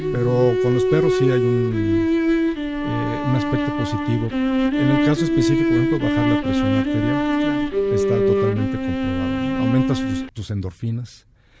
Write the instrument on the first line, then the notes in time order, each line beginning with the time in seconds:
viola
0.00 F#4
1.73 E4
2.55 D4
4.31 C4
4.72 D4
5.16 E4
6.00 D4
6.42 C4
6.85 D4
7.71 G3
8.56 C4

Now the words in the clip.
Pero con los perros sí hay un, eh, un aspecto positivo. En el caso específico, por ejemplo, bajar la presión arterial. Claro. Está totalmente comprobado, ¿no? Aumentas tus endorfinas